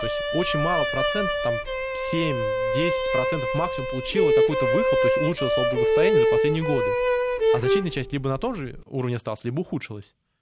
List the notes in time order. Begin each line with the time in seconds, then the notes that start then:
0.00 D5
1.65 C5
4.14 A4
4.50 C5
5.37 D5
5.74 A4
6.60 B4
7.39 A4
7.63 G4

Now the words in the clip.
То есть очень мало процент, там 7-10% максимум получила какой-то выхлоп, то есть улучшилось свое благосостояние за последние годы. А значительная часть либо на том же уровне осталась, либо ухудшилась